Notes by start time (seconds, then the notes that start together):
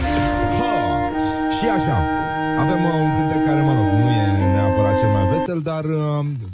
0.00 D4 F4 A#4 F5
1.08 D#4 G5
2.19 D#3
3.30 D#4
3.83 D4
4.38 C4 C5 A5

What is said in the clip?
Ha! Și așa, avem uh, un cântec care, mă rog, nu e neapărat cel mai vesel, dar, uh,